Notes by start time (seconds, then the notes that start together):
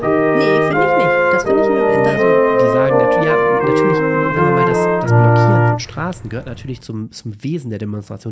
0.00 D#3 G4 A#4 D#5
0.70 G#3 F4 C5 F5
1.44 G3 D#4 A#4 D#5
1.78 D4
2.15 A3 C4 C5
2.88 A#3 D4 D5
3.24 F4 A#4
3.60 D#3 G4 C5
3.97 C4
4.32 F3 F4 A4
4.72 D#4
5.05 A#2 D4 F4 A#4